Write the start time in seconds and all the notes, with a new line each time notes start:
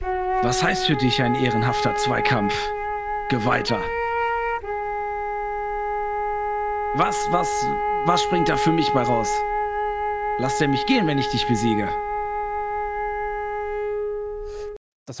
0.01 F#4
0.91 G#4
3.67 A#4
4.62 G#4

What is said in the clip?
Was heißt für dich ein ehrenhafter Zweikampf? Geweihter. Was, was, was springt da für mich bei raus? Lass er mich gehen, wenn ich dich besiege. Das